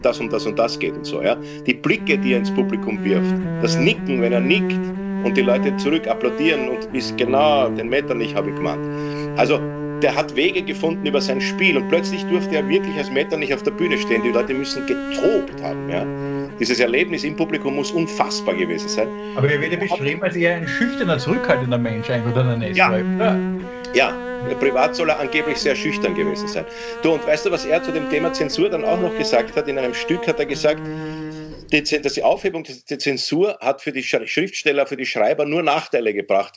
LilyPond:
\new Staff \with { instrumentName = "cello" } { \time 4/4 \tempo 4 = 61 d2 g4 fis8 e8 | fis4 g4 a4 a,4 | d2~ d8. g4~ g16~ | g4.~ g16 gis4 cis'4 cis16~ |
cis8. gis2.~ gis16~ | gis4 cis'8 b8 ais4 fis4 | b4. ais8 gis4 ais4 | c'4 a4 ais4 dis4 | }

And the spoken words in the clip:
das und das und das geht und so. Ja? Die Blicke, die er ins Publikum wirft, das Nicken, wenn er nickt und die Leute zurück applaudieren und wissen genau, den Meter nicht habe ich gemeint. Also der hat Wege gefunden über sein Spiel und plötzlich durfte er wirklich als Meter nicht auf der Bühne stehen. Die Leute müssen getobt haben. Ja? Dieses Erlebnis im Publikum muss unfassbar gewesen sein. Aber er wird ja beschrieben als eher ein schüchterner, zurückhaltender Mensch eigentlich, oder ein ja. oder? Ja, privat soll er angeblich sehr schüchtern gewesen sein. Du, und weißt du, was er zu dem Thema Zensur dann auch noch gesagt hat? In einem Stück hat er gesagt, die, die Aufhebung der Zensur hat für die Schriftsteller, für die Schreiber nur Nachteile gebracht,